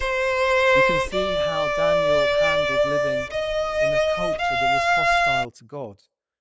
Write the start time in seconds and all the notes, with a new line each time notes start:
0.00 C5
1.12 D5
3.30 D#5
4.38 F5